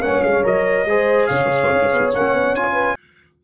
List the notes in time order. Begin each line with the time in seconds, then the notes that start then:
0.00 A#3 C#4 C#5 F#5
0.22 G#3 F5
0.43 F#3 A#4 D#5
0.85 G#3 G#4 C5
1.26 C#3 C#5 F5
1.72 C#4
1.92 B3
2.14 A#3 C#4 F#5
2.33 B3
2.53 C#4 F4 G#5
2.73 B4